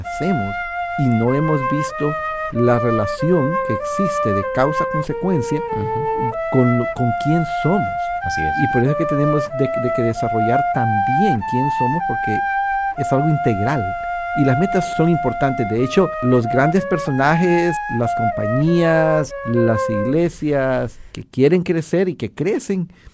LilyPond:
\new Staff \with { instrumentName = "flute" } { \time 4/4 \tempo 4 = 95 f''2 c''4 dis''4 | d''4 c''4 d''4 c''4 | ais'4 a'4 e''4 f''4~ | f''4 g''4 d''4 e''4 |
f''4 g''4 a''4 g''4~ | g''8 f''2.~ f''8~ | f''4 dis''4 f''8 cis''8 gis''4~ | gis''8 f''8 dis''8 cis''8 c''8 cis''8 c''4 | }